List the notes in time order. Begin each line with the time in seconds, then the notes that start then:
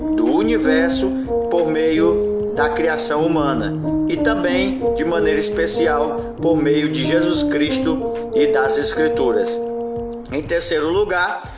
0.00 D#4
0.63 C4
1.27 A#3
1.95 G#3
2.54 A#3
3.17 D#3
3.83 D#4
4.16 D4
4.47 C4
4.80 A#3
5.12 G#3
5.74 A#3
6.38 D#3
7.03 D#4
7.35 D4
7.68 C4
7.99 A#3
8.30 A3
8.94 A#3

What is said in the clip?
do universo, por meio da criação humana e também, de maneira especial, por meio de Jesus Cristo e das Escrituras. Em terceiro lugar,